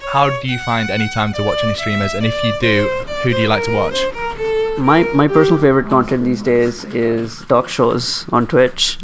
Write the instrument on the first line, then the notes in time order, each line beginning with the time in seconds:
violin
0.00 C#5
0.48 F#5
1.33 D5
1.77 E5
2.20 D5
2.61 C5
3.07 D5
3.30 C5
3.49 A#4
3.90 C5
4.13 A#4
4.37 A4
4.83 A#4
5.27 G4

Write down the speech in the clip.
How do you find any time to watch any streamers? And if you do, who do you like to watch? My my personal favorite content these days is talk shows on Twitch.